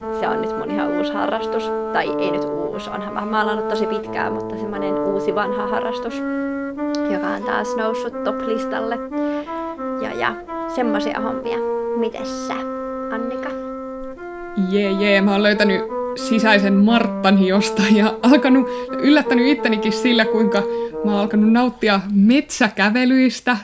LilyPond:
\new Staff \with { instrumentName = "bassoon" } { \time 4/4 \tempo 4 = 89 a4 d'4 a4 d4 | gis4 a4 a,4 d4 | b4 cis'4 d'4 b4 | c'4. d'8 e'8 c'8 f'8 e'8 |
d'8 c'8 ais4 c'2~ | c'4 f'4 e'4 a8 b8 | c'4 g4 a4 b4 | c'8 ais8 a4 ais4 dis4 | }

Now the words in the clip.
Se on nyt mun ihan uusi harrastus, tai ei nyt uusi, onhan mä maalannut tosi pitkään, mutta semmoinen uusi vanha harrastus, joka on taas noussut top-listalle. Ja, ja semmoisia hommia. Mites sä, Annika? Jee, jee, mä oon löytänyt sisäisen Marttani jostain ja alkanut, yllättänyt ittenikin sillä, kuinka mä oon alkanut nauttia metsäkävelyistä.